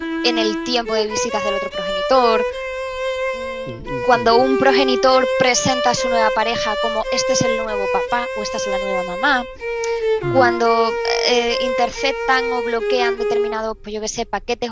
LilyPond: \new Staff \with { instrumentName = "violin" } { \time 4/4 \tempo 4 = 141 e'2 a'8 b'8 cis''4 | d''4 b'4 c''2~ | c''4 b'4 g'2 | c''4 d''4 c''4 d''4~ |
d''8 c''4. b'4 c''4~ | c''2~ c''8 ais'4 a'8 | f'4 ais'2 c''4 | ais'2 gis'8 g'8 gis'4 | }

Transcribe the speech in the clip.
en el tiempo de visitas del otro progenitor. Mm, cuando un progenitor presenta a su nueva pareja como este es el nuevo papá o esta es la nueva mamá, cuando eh, interceptan o bloquean determinados, pues yo que sé, paquetes